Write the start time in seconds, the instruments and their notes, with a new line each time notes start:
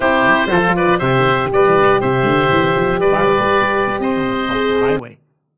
0.00 tuba C4, horn E4, oboe G4 C5
0.50 tuba F3, horn F4, oboe A4
0.75 oboe B4 D5
0.98 tuba C3, horn G4, oboe C5 E5
1.52 tuba G3, oboe B4 D5
2.00 tuba C3, oboe C5 E5
2.23 tuba D3
2.49 tuba E3
2.75 tuba F3
2.99 tuba G3, oboe B4 D5
3.99 tuba C4, oboe C5 D#5
4.51 horn G#4